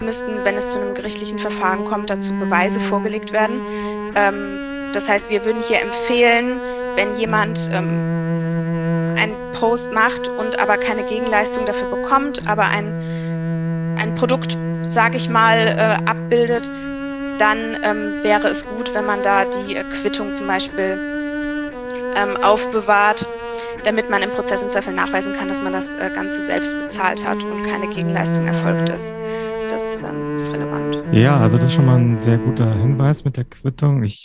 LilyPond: \new Staff \with { instrumentName = "cello" } { \time 4/4 \tempo 4 = 58 b4 gis4 g4 gis4 | cis'4 ais4 b4 e4~ | e4 b2. | e1 |
cis'4 d'4 b4 cis'4 | d'4 b4 ais4 b4 | cis'4 d'4 gis4 e4 | a4 d4 e4 a,4 | }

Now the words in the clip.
müssten, wenn es zu einem gerichtlichen Verfahren kommt, dazu Beweise vorgelegt werden. Ähm, das heißt, wir würden hier empfehlen, wenn jemand ähm, einen Post macht und aber keine Gegenleistung dafür bekommt, aber ein, ein Produkt, sage ich mal, äh, abbildet, dann ähm, wäre es gut, wenn man da die Quittung zum Beispiel ähm, aufbewahrt, damit man im Prozess im Zweifel nachweisen kann, dass man das äh, Ganze selbst bezahlt hat und keine Gegenleistung erfolgt ist. Das ähm, ist relevant. Ja, also das ist schon mal ein sehr guter Hinweis mit der Quittung. Ich